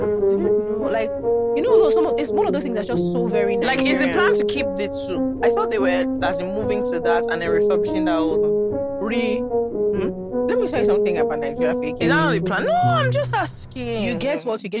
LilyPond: \new Staff \with { instrumentName = "tuba" } { \time 4/4 \tempo 4 = 145 gis8 g8 gis4 cis'4 ais4 | a4 ais8 gis8 fis4 f4 | ais4 c'4 gis4 cis'4~ | cis'8 c'8 ais4 c'4 cis'4 |
b4 ais4 gis4 dis'4 | gis4 cis'4 b4 ais8 gis8 | fis4 b4 gis4 ais4 | b4 e4 fis4 b,4 | }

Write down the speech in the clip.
airport? I don't know. Like you know, though some of it's one of those things that's just so very Like, is the plan to keep the two? I thought they were as in moving to that and then refurbishing that old one. re? Hmm? Let me tell you something about Nigeria. Fake. Is that not the plan? No, I'm just asking. you get what you get?